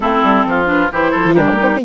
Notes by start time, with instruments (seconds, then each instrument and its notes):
0.00 bassoon A3, clarinet C4, oboe E4, flute A4
0.23 bassoon G3
0.45 bassoon F3, oboe F4
0.65 clarinet D4, flute B4
0.91 bassoon E3, clarinet E4, oboe G4, flute C5
1.11 bassoon F3, oboe A4
1.33 bassoon G3, clarinet D4, oboe G4, flute A#4
1.56 clarinet D#4